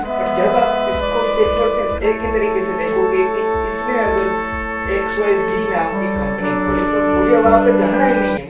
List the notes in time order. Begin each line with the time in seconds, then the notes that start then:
0.00 G#3 B3 B4 E5
1.00 E4 D5
2.00 A3 A4 C#5
5.91 G3
6.39 F#3 D4 D5
6.90 D3
7.40 G3 B4
7.91 G4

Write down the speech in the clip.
पर जब आप इसको सिर्फ़ और सिर्फ़ एक ही तरीके से देखोगे कि इसने अगर एक्स वाई जी नाम की कंपनी खोली तो मुझे वहाँ पे जाना ही नहीं है,